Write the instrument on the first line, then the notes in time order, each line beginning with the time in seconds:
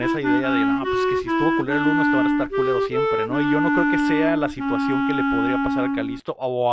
clarinet
0.00 E4
0.21 D4
0.41 C#4
0.81 F#4
1.24 E4
1.66 D4
2.49 G4
2.90 A4
3.29 D4
4.56 C#4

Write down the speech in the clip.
esa idea de, no, pues que si estuvo culero el 1, este va a estar culero siempre, ¿no? Y yo no creo que sea la situación que le podría pasar al Calisto o